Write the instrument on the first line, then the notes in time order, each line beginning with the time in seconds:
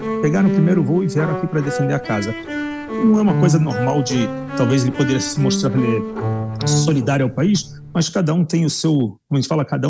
double bass
0.00 A3
0.36 G3
1.22 F#3
1.65 B3
2.04 E4
2.47 D4
2.88 A3
3.28 D3
3.69 B3
4.13 C4
4.48 C#4
4.94 D4
5.35 G3
5.76 A3
6.19 A2
6.61 D3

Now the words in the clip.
pegaram o primeiro voo e vieram aqui para defender a casa. Não é uma coisa normal de, talvez ele poderia se mostrar ele, solidário ao país, mas cada um tem o seu, como a gente fala, cada